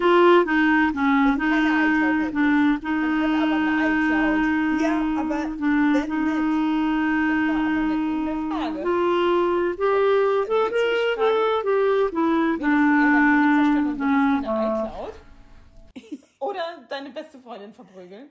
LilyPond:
\new Staff \with { instrumentName = "clarinet" } { \time 4/4 \tempo 4 = 129 f'4 dis'4 cis'4 dis'4~ | dis'4 d'4 dis'2~ | dis'1 | d'4 dis'2.~ |
dis'2. f'4~ | f'4 g'4. a'8 ais'4 | a'4 g'4 e'4 d'4~ | d'2 cis'4 a4 | }